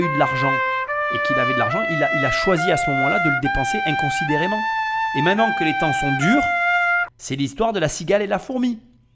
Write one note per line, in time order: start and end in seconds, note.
0.00 0.86 C5
0.87 1.69 D5
1.69 2.55 E5
2.56 3.42 F5
3.43 4.28 G5
4.28 5.35 A5
5.36 6.20 G5
6.20 7.06 F5